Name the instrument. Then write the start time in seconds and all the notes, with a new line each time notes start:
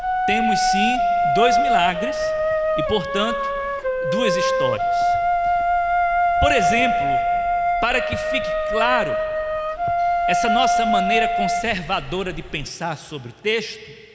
flute
0.00 F#5
0.95 F5
1.91 D#5
2.86 C#5
3.83 C5
4.77 F5
7.89 D#5
9.76 F5